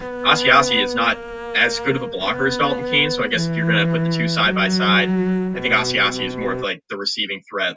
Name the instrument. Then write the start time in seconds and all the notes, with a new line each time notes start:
cello
0.00 B3
1.09 A#3
2.22 B3
3.34 E3
4.44 F#3
5.54 B2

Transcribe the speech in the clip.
Asiasi is not as good of a blocker as Dalton Keene. So I guess if you're going to put the two side by side, I think Asiasi is more of like the receiving threat.